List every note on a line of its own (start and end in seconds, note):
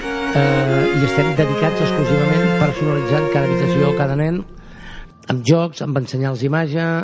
0.00 0.34 A#3
0.00 0.35 C#4
0.00 0.64 A#4
0.00 0.68 F#5
0.34 0.68 C4
0.34 0.66 D#4
0.64 1.36 C#4
0.64 1.00 F4
0.64 0.98 G#4
0.64 1.36 F5
1.00 1.34 F#4
1.00 1.35 A#4
1.35 1.70 G#3
1.35 2.04 G#4
1.35 3.05 C5
1.35 2.04 D#5
1.70 2.02 F#3
2.02 2.70 F3
2.02 2.72 A4
2.02 2.73 F5
2.72 3.40 A#3
2.72 4.11 F4
2.72 3.42 C#5
3.05 3.73 A#4
3.41 4.09 F3
3.41 4.11 C5
3.74 4.08 A4